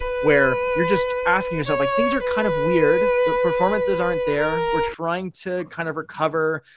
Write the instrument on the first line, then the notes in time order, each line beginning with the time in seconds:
violin
0.00 B4
1.65 C#5
2.20 B4
4.37 A#4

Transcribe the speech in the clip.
where you're just asking yourself like things are kind of weird. The performances aren't there. We're trying to kind of recover.